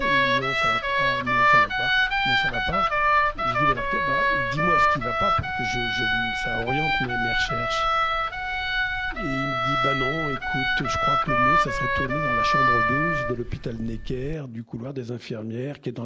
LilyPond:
\new Staff \with { instrumentName = "oboe" } { \time 4/4 \tempo 4 = 144 cis''4 e''4 cis''4 d''4 | fis''4 g''4 fis''8 e''8 d''4 | e''8 d''8 cis''2 d''4 | e''4 fis''2. |
g''4 fis''4 e''2 | fis''2 e''2~ | e''4 fis''4 e''4 d''4 | cis''4 d''2. | }